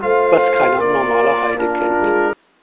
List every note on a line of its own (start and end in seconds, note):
0.00 0.78 A3
0.00 1.56 F4
0.00 0.76 C5
0.00 0.80 F5
0.76 1.95 A#3
0.76 1.54 A#4
0.76 1.58 D5
1.57 2.33 D4
1.57 2.33 F4
1.57 2.33 A#4
2.00 2.33 G#3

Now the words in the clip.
was keiner normaler Heide kennt.